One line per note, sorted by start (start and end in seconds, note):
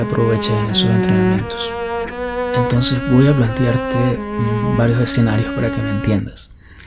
0.00 0.69 G#3
0.69 1.38 F#3
1.39 2.08 A#3
2.09 2.73 B3
2.73 3.42 C#4
3.46 4.14 C4
4.14 4.83 G#3
4.83 6.19 C#4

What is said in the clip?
aproveches en esos entrenamientos. Entonces voy a plantearte mm, varios escenarios para que me entiendas.